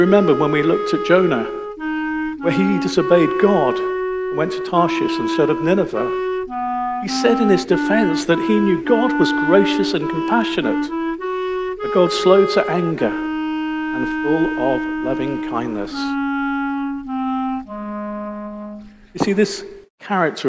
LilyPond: \new Staff \with { instrumentName = "clarinet" } { \time 4/4 \tempo 4 = 102 gis'2. dis'4 | cis'4 fis'2. | e'2 fis'4 b4 | c'4 d'4 e'4 d'4~ |
d'4 e'4 d'8 e'8 fis'4 | gis'2 dis'2~ | dis'2. cis'4~ | cis'4 c'4 gis2 | }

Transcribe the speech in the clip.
remember when we looked at Jonah, where he disobeyed God and went to Tarshish instead of Nineveh? He said in his defense that he knew God was gracious and compassionate, a God slow to anger and full of loving kindness. You see, this character